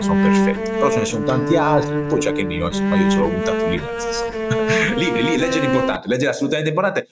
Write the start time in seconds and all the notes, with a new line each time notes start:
0.00 G3
0.55 A3
1.09 D3
2.70 G3
3.24 A3
3.79 A#3
4.33 A3
4.86 A#3
5.39 C4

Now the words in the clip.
sono perfetti, però ce ne sono tanti altri, poi c'è anche il mio, insomma, io ce l'ho buttato lì in insomma. libri, lì, leggere è importante, leggere è assolutamente importante.